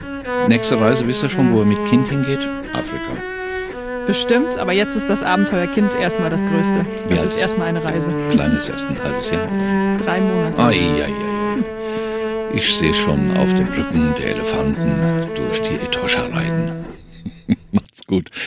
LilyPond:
\new Staff \with { instrumentName = "cello" } { \time 4/4 \tempo 4 = 114 cis'8 b8 a4 gis8 fis8 gis4 | cis'4 dis'8 e'8 fis'4 b4~ | b4 cis'4 d'8 cis'8 b8 a8 | g4 a2 d4 |
d'8 cis'8 b8 a8 g4 a4 | d4 gis4 a2 | gis4 fis4 cis'8 b8 a4 | e4 a4 b4 e4 | }